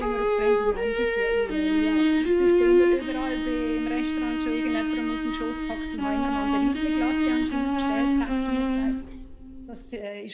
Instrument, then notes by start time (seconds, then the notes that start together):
viola
0.00 G#4
0.76 A#4
1.49 D#4
2.24 F4
3.00 D#4
5.98 C#4
6.74 D#4
7.50 C#4
8.26 C4